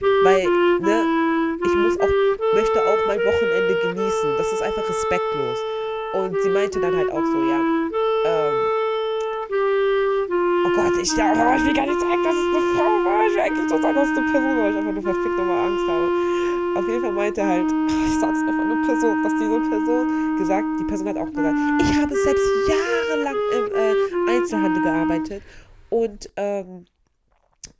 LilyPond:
\new Staff \with { instrumentName = "clarinet" } { \time 4/4 \tempo 4 = 76 g'8 f'8 e'4 f'8 g'8 a'4 | ais'4 a'2. | g'8 fis'8 e'4 a'2 | g'4 f'4 dis'4 f'4~ |
f'4 dis'2 f'4~ | f'2 dis'2~ | dis'2. d'4 | g'4 ais'8 gis'8 g'8 f'8 dis'4 | }